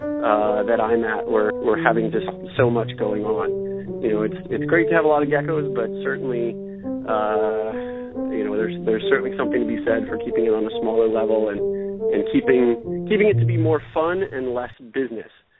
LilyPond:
\new Staff \with { instrumentName = "tuba" } { \time 4/4 \tempo 4 = 140 d'4 b4 ais4 b4 | e4 fis4 b,4 b8 a8 | g4 fis8 e8 fis8 d8 a4 | d4 g2. |
c'8 b8 a4 b4 c'4 | f4 g4 d'4 c'8 ais8 | a4 ais4 gis4 g4 | a4 ais4 f4 ais,4 | }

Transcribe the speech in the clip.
uh, that I'm at where we're having just so much going on. You know, it's it's great to have a lot of geckos, but certainly uh, you know there's there's certainly something to be said for keeping it on a smaller level and and keeping keeping it to be more fun and less business.